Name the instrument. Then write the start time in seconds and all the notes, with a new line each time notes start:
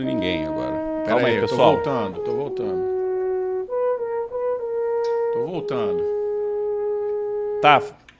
horn
0.02 D#4
1.21 A#4
2.13 G#4
2.46 F#4
3.68 B4
3.98 A#4
4.30 B4
4.59 A#4
5.52 G#4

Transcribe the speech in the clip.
ninguém agora. Pera Calma aí, tô pessoal. voltando, tô voltando. Tô voltando. Tá,